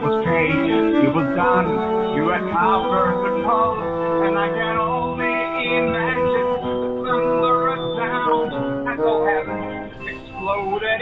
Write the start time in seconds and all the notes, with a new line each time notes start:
0.00 A3
0.23 B3
0.46 C#4
0.68 A3
0.91 D4
1.14 C#4
1.39 B3
1.63 A3
2.33 G#3
2.59 A3
2.80 B3
3.77 E3
5.17 E4
5.64 E3
6.12 B3
6.59 B2
7.07 E3
8.23 D#3
8.49 C#3
8.96 D#3
9.44 G#2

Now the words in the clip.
was paid, it was done. You had covered the cost, and I can only imagine the thunderous sound as though heaven exploded